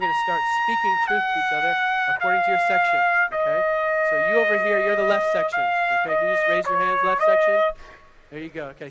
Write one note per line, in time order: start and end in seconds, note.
0.00 1.07 A#5
1.07 2.18 F#5
2.20 3.31 F5
3.31 5.52 D#5
5.52 6.07 F5
6.08 6.64 D#5
6.64 7.19 C#5
7.19 7.74 D#5